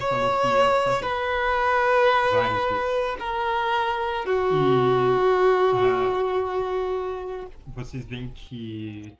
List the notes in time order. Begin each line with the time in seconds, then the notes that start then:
0.00 C#5
1.02 B4
3.19 A#4
4.25 F#4